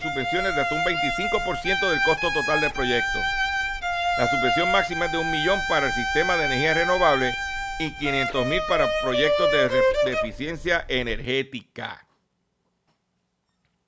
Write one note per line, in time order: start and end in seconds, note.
0.00 1.63 F5
1.63 2.17 G5
2.17 2.71 G#5
2.74 3.81 G5
3.81 4.89 F5
4.89 8.03 G5
8.04 8.31 F5
8.34 9.13 D#5
9.13 9.68 D5
9.69 9.93 C5
9.93 10.07 D5
10.12 10.25 D#5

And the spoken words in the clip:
subvenciones de hasta un 25% del costo total del proyecto. La subvención máxima es de un millón para el sistema de energía renovable y 500 mil para proyectos de, de eficiencia energética.